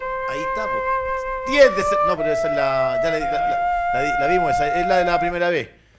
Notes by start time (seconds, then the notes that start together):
0.00 C5
1.62 D5
2.16 E5
3.19 F5